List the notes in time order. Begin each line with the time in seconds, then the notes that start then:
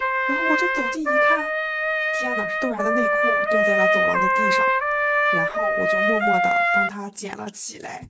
0.00 C5
1.05 D5
1.36 D#5
2.77 D5
3.45 D#5
4.14 C5
4.80 D5
5.53 D#5
6.20 F5